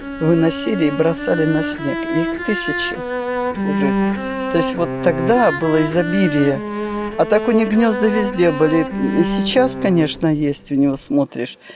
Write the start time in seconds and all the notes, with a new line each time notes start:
0.00 C#4
1.17 D4
1.77 E4
2.37 F4
2.95 B3
3.55 G3
4.16 C4
4.76 C3
5.34 F4
5.62 E4
5.95 D4
6.53 G#3
7.12 A3
7.75 B3
8.33 C4
8.90 G3
9.53 C3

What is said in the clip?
выносили и бросали на снег. Их тысячи служить. То есть вот тогда было изобилие. А так у них гнезда везде были. И сейчас, конечно, есть у него, смотришь,